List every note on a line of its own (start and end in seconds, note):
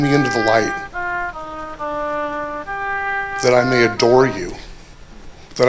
0.00 0.88 G4
0.92 1.32 F4
1.32 1.76 D#4
1.78 2.65 D4
2.65 3.53 G4
3.53 3.96 F4
3.96 4.40 D#4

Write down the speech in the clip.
me into the light that I may adore you, that